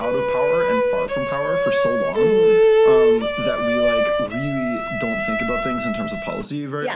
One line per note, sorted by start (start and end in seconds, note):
0.00 1.07 B4
1.08 2.14 C#5
2.14 3.20 A4
3.20 4.28 D5
4.30 6.44 E5